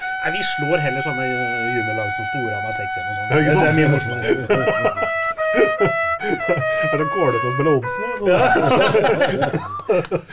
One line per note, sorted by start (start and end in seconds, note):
0.00 4.52 F#5
4.53 4.94 D#5
4.95 5.36 E5
5.37 5.77 D#5
5.77 6.18 E5
6.19 6.39 F#5
6.39 6.59 E5
6.59 6.98 D#5
6.98 7.80 C#5
7.83 8.24 B4